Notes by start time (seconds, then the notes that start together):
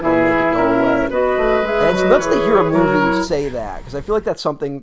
0.00 E3 E4 G#4 E5
0.56 C#4 A#4
1.10 B3 F#4 B4 D#5
1.37 A3
1.61 G#3 G#4 E5
1.90 F#3 F#4 D#5
2.17 E3 G#4 C#5
2.72 F#3 F#4 A#4
2.99 E4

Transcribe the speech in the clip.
Don't make it go away. And it's nuts to hear a movie say that because i feel like that's something